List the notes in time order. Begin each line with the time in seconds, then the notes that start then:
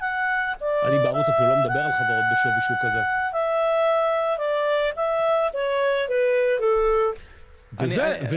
0.00 F#5
0.60 D5
1.13 E5
1.67 F#5
3.32 E5
4.37 D5
4.96 E5
5.53 C#5
6.08 B4
6.59 A4